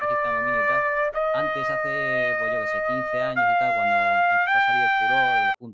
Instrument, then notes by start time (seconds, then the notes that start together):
trumpet
0.00 D5
1.14 D#5
3.35 F5
4.46 G5